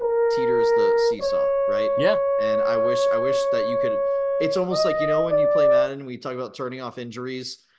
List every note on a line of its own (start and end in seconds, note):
0.00 1.18 A#4
1.19 4.71 C#5
4.71 5.29 D#5
5.29 5.88 D5